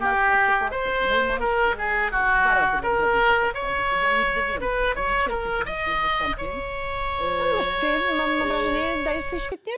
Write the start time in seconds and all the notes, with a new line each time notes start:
0.00 G4
0.71 C5
1.39 A#4
1.78 G#4
2.11 F#4
2.83 A#4
3.54 C#5
4.60 B4
4.95 C#5
5.29 A#4
5.65 D#5
6.37 C#5